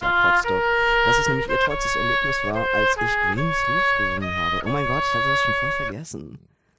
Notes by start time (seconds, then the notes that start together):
0.01 F4
0.44 A#4
1.48 C5
1.69 C#5
2.54 C5
2.96 G#4
3.36 C#5
4.20 D#5
4.65 C#5